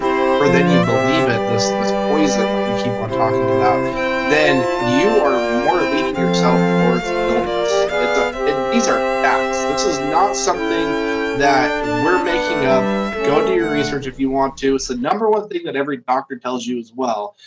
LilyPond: <<
  \new Staff \with { instrumentName = "violin" } { \time 4/4 \tempo 4 = 137 c''4. d''8 e''4 d''4~ | d''2. c''4~ | c''4 g''4 a''2 | g''2 f''2~ |
f''4 d''4 f''4 e''4~ | e''1 | g''2 fis''8 g''8 a''4 | fis''4 e''2 fis''4 | }
  \new Staff \with { instrumentName = "horn" } { \time 4/4 g'4 a'8 b'8 c''4 b'4~ | b'2. g'4~ | g'4 c''2 d''4~ | d''4 c''8 g'8 a'2 |
c''4 ais'4 d''4 c''4~ | c''1 | a'1 | b'2 a'2 | }
  \new Staff \with { instrumentName = "saxophone" } { \time 4/4 e'4 f'4 g'2~ | g'2. e'4~ | e'2 f'2~ | f'4 e'4 c'2 |
f'4. g'8 gis'4 g'4~ | g'1 | e'2 d'2~ | d'2 cis'4 a4 | }
  \new Staff \with { instrumentName = "cello" } { \time 4/4 c'4 f4 c4 g4~ | g2. c4~ | c4 c'4 f'8 e'8 d'8 c'8 | ais4 c'4 f2 |
a4 ais4 b4 c'4~ | c'1 | cis'2 d'4. cis'8 | b8 a8 g4 a4 d4 | }
>>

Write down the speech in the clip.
where then you believe it, this this poison that you keep on talking about, then you are more leading yourself towards illness. It's a it, these are facts. This is not something that we're making up. Go do your research if you want to. It's the number one thing that every doctor tells you as well.